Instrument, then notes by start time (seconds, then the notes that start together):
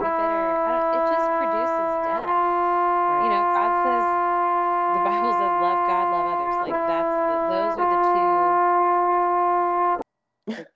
trombone
0.00 E4
2.23 F4
6.69 E4
7.77 F4